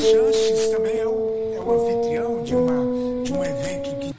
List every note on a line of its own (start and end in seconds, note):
0.00 1.64 A3
1.65 2.47 A#3
2.50 3.29 B3
3.29 4.11 C#4